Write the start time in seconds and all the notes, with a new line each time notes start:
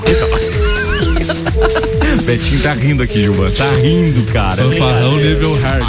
0.01 A3
0.52 G#3
1.01 E3
1.54 A3
2.05 E3
2.56 F#3
3.07 G#3
3.59 A3
4.10 A2
4.61 A3
5.14 G#3